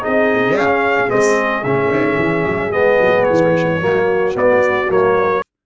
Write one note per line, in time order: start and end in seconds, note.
0.00 0.54 D#4
0.00 3.79 G#4
0.00 0.57 D#5
0.06 0.55 C4
0.55 1.09 C#4
0.55 1.10 F5
1.09 1.63 G#3
1.09 1.63 C4
1.09 1.64 D#5
1.63 1.89 C#3
1.63 2.72 C#4
1.63 2.72 E5
1.89 2.16 D#3
2.18 2.45 E3
2.45 2.70 F#3
2.70 2.97 G#3
2.70 3.80 B3
2.70 3.24 D#5
3.00 3.27 F#3
3.24 3.81 E3
3.24 4.32 C#5
3.80 4.35 F#3
3.80 4.33 A#3
3.80 5.42 F#4
4.33 4.87 B3
4.33 4.89 B3
4.33 4.91 D5
4.88 5.42 F#3
4.88 5.42 A#3
4.88 5.42 C#5